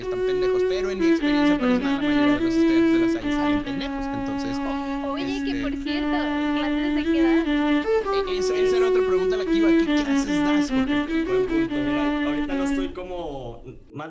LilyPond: \new Staff \with { instrumentName = "viola" } { \time 4/4 \tempo 4 = 149 fis'2~ fis'8 e'8 d'4 | b8 cis'8 d'4 e'2 | d'4 cis'2.~ | cis'2~ cis'8 d'4.~ |
d'4. e'4 d'4 a'8 | g'8 fis'2. e'8~ | e'8 d'8 cis'8 d'4 c'8 d'8 e'8 | fis'8 e'8 d'2 cis'4 | }